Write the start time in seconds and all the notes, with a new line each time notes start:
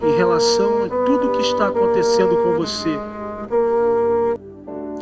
0.00 A#3
0.89 B3
1.73 A#3
2.60 G#3
3.49 A#3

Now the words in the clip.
em relação a tudo que está acontecendo com você